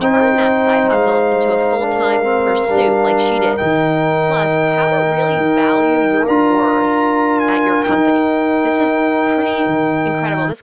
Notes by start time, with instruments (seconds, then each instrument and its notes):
0.00 tuba C4, trombone D#4, horn C5, trumpet G5
0.89 tuba G#3, trumpet F5
1.80 trombone D4, horn A#4
2.23 trombone C4
2.68 tuba G3, trombone D4
3.57 tuba D#3, trombone D#4, trumpet G5
5.36 tuba D#4
6.27 tuba D4, trombone F4, trumpet A#5
7.39 trumpet G#5
7.83 trombone D#4, tuba D#4, trumpet G5
9.66 tuba D#3